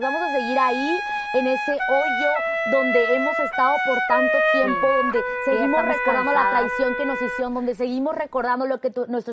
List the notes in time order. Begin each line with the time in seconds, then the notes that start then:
0.00 G#5
1.78 F#5
2.35 E5
3.52 F#5
4.09 D#5
4.67 C#5
5.14 B4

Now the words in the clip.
Vamos a seguir ahí en ese hoyo donde hemos estado por tanto tiempo, Sí. donde seguimos recordando la traición que nos hicieron, donde seguimos recordando lo que tu- nuestro